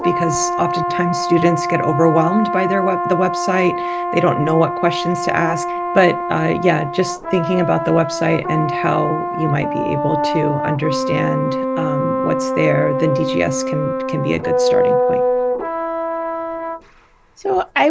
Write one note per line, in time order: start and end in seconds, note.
0.00 7.20 F4
7.23 8.43 E4
8.43 9.59 F4
9.59 10.78 D4
10.78 14.38 C4
14.38 15.58 B3
15.60 16.80 E4